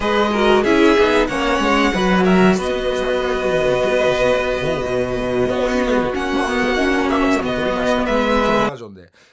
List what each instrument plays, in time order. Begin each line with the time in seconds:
0.00 cello G#3, viola G#4, violin B4 D#5
0.32 viola F#4, violin A#4
0.62 cello C#4, viola E4, violin G#4 E5
0.98 cello B3, viola D#4
1.26 cello A#3, viola C#4, violin C#5 F#5
1.59 cello G#3
1.94 cello F#3, viola F#4, violin B4
2.23 violin A#4 E5
2.58 cello B3, violin B4 D#5
4.85 cello B2
5.47 viola B3, cello B3, violin F#4
6.13 cello A#3, viola C#4, violin F#5
6.47 viola B3
6.77 viola C#4
7.09 violin E5
7.40 viola B3, cello B3, violin D#5
8.05 cello G#3, violin B4 E5